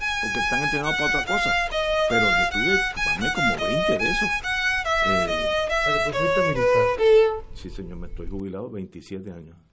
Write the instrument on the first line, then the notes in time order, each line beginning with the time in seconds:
violin
0.00 G#5
0.83 F#5
1.26 F5
1.71 D#5
2.10 F5
2.51 F#5
2.96 G#5
3.20 F#5
3.35 F5
3.58 D#5
3.99 G#5
4.43 F#5
4.84 E5
5.27 D#5
5.69 E5
6.12 C#5
6.55 B4
6.98 A4